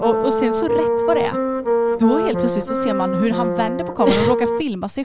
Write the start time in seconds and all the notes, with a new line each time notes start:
0.00 A3
0.66 A#3
1.30 C4
1.64 A#3
2.00 A3
2.32 F3
2.65 C4
3.29 F3
3.97 A#3